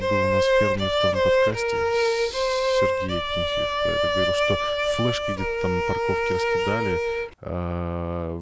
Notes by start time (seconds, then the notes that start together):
0.00 C5
0.78 D5
1.13 C5
1.53 A#4
2.32 C5
3.08 D5
5.37 A#4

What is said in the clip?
было у нас в первом или втором подкасте. Сергей Акинфеев про это говорил, что флешки где-то там на парковке раскидали, э,